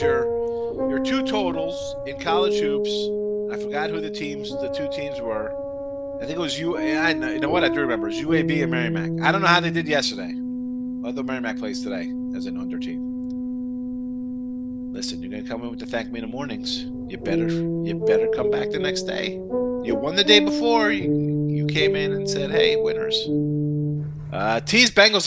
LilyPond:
\new Staff \with { instrumentName = "tuba" } { \time 4/4 \tempo 4 = 80 ais4 c'4 cis'4 gis4~ | gis2 cis'2~ | cis'4 dis'4 e'4 e4~ | e4 b2.~ |
b1~ | b2. e4 | a8 gis8 fis4 b8 cis'8 d'4 | d4 g4 a4 d4 | }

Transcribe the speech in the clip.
your your two totals in college hoops. I forgot who the teams, the two teams were. I think it was you. Eh, I you know what I do remember is UAB and Merrimack. I don't know how they did yesterday. Although Merrimack plays today as an under team. Listen, you're gonna come in with the thank me in the mornings. You better you better come back the next day. You won the day before. You you came in and said, "Hey, winners." Uh, tease Bengals